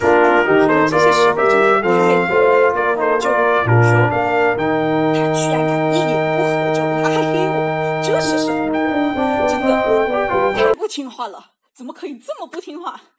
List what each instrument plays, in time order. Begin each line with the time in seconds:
0.00 tuba A#3, trombone D4, horn F4, trumpet A#4
0.45 tuba D#3, trombone D#4, horn G4
0.67 horn A4, trumpet C5
0.91 tuba A#3, trombone F4, horn A#4, trumpet D5
1.36 tuba G3, trombone G4, trumpet E5
1.80 tuba F3, trombone C4, horn A4, trumpet F5
2.29 tuba A3, trombone F4, horn C5
2.73 tuba A#3, horn A#4, trumpet D5
2.96 trombone D#4, horn A4, trumpet C5
3.20 trombone F4, horn A#4, trumpet D5
3.64 tuba A#2, trombone D4, horn F4, trumpet A#4
4.10 tuba A#3, horn A#4, trumpet F5
4.56 tuba D#3, trombone D#4, trumpet G5
8.24 tuba D#4
8.46 trumpet F5
8.73 trumpet G5
8.90 tuba D4
9.15 tuba C4, trombone D4, horn D5
9.40 tuba B3
9.61 tuba C4, trombone C4, horn D#5
9.86 tuba A3
10.06 tuba B3, horn D5
10.12 trombone G4
10.29 tuba G3, trombone F4, horn B4
10.55 tuba A3, trombone E4, horn C5